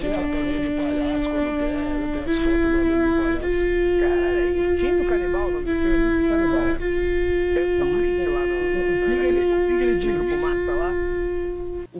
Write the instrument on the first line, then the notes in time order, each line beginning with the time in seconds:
viola
0.00 D4
2.26 E4
3.41 F4
5.66 E4
6.79 F4